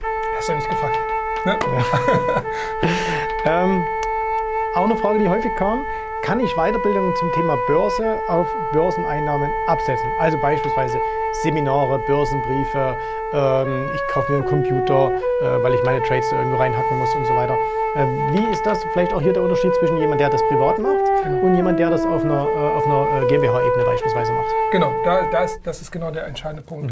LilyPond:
\new Staff \with { instrumentName = "flute" } { \time 4/4 \tempo 4 = 75 a'2 b'4 a'4~ | a'1 | b'2 a'2~ | a'1~ |
a'4 cis''4 fis'4 b'4 | a'1 | b'4 a'4 g'8 fis'8 e'4 | a'4 b'4 a'2 | }